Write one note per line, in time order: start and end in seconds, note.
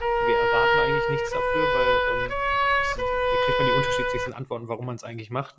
0.00 1.30 A#4
1.30 2.29 B4
2.29 2.95 C#5
2.97 4.29 B4